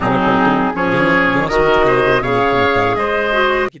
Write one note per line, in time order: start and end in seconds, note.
0.00 0.73 F#3
0.00 0.74 C4
0.00 0.73 D#4
0.00 0.75 G#4
0.74 1.48 F3
0.74 1.48 C#4
0.74 1.48 G#4
0.74 1.48 C#5
1.48 2.21 D#3
1.48 2.23 F#4
1.48 1.85 A#4
1.48 2.22 D#5
1.86 2.22 C5
2.21 2.95 C#3
2.21 3.32 G#4
2.21 2.96 C#5
2.21 2.95 F5
2.95 3.69 G#3
2.95 3.69 C5
2.95 3.69 D#5
3.32 3.69 F#4